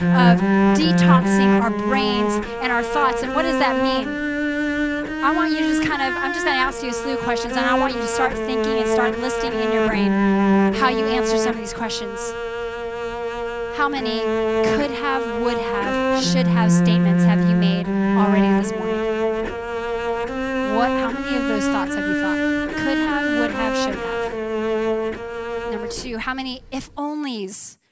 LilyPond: \new Staff \with { instrumentName = "cello" } { \time 4/4 \tempo 4 = 74 f8 g8 f8 g8 gis4 ais4 | c'4 d'4~ d'16 dis'4 f'8.~ | f'16 ais4 c'8 ais8 a4 ais8 a16~ | a16 g4 a4 ais4.~ ais16~ |
ais4~ ais16 a4 ais4~ ais16 c'8 | f2 g4 a4 | ais4 c'4 cis'4 d'4 | dis'8 d'8 c'8 ais8 a4 ais4 | }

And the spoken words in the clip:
of detoxing our brains and our thoughts. And what does that mean? I want you to just kind of, I'm just going to ask you a slew of questions, and I want you to start thinking and start listing in your brain how you answer some of these questions. How many could have, would have, should have statements have you made already this morning? What, how many of those thoughts have you thought? could have, would have, should have. Number two, how many if onlys